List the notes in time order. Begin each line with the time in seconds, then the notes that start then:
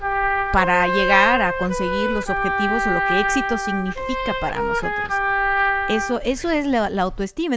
0.00 G4
0.57 C5
1.69 B4
2.26 G4
3.95 C5
4.54 A#4
4.82 G#4
5.08 G4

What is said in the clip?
para llegar a conseguir los objetivos o lo que éxito significa para nosotros. Eso, eso es la, autoestima.